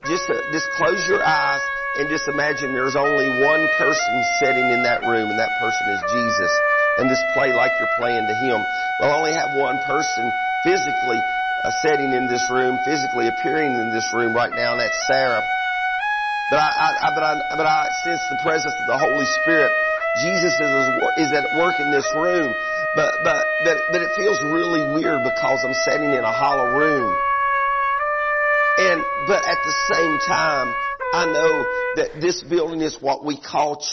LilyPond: \new Staff \with { instrumentName = "trumpet" } { \time 4/4 \tempo 4 = 60 cis''2. dis''4 | f''4 fis''4 d''4 e''4 | fis''1~ | fis''2~ fis''8 e''8 fis''4 |
gis''4 fis''2 dis''4 | e''4 fis''4 dis''2~ | dis''4 e''4. d''8 cis''4 | d''4 cis''2 b'4 | }